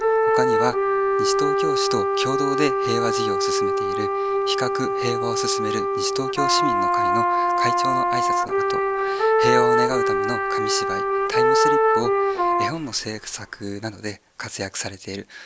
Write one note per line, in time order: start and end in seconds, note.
0.00 0.71 A4
0.72 6.36 G4
6.36 8.48 F4
8.48 9.19 G4
9.19 9.89 A4
9.90 11.31 G4
11.31 12.02 A4
12.03 12.37 G4
12.37 12.72 F4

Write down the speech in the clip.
他には西東京市と共同で平和事業を進めている比較平和を進める西東京市民の会の会長の挨拶の後、平和を願うための紙芝居タイムスリップを絵本の制作などで活躍されている